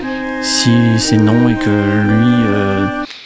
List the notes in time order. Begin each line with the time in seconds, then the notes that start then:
0.00 C4 D#4 C5 G#5
1.02 D#4 A#4 G5
1.55 C5
2.03 B3 D4 D5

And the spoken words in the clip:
si c'est non et que lui. Euh...